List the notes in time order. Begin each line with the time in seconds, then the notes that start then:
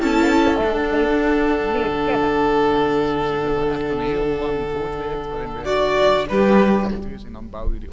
0.00 C#4 E4 A4 A5
0.60 D4 F#5
1.86 D3
5.64 F#4 D5
6.28 G3 G4 B4